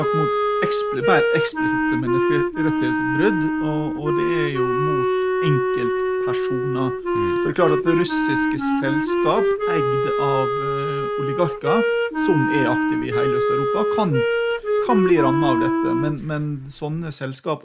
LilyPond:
\new Staff \with { instrumentName = "clarinet" } { \time 4/4 \tempo 4 = 119 gis'2 ais'4 dis'4 | f'4 dis'2. | f'4 fis'2.~ | fis'2 f'4 fis'8 f'8 |
dis'4 cis'8 dis'8 f'8 g'8 gis'4~ | gis'2. ais'4 | dis'2 gis'2 | ais'4 gis'8 fis'8 e'2 | }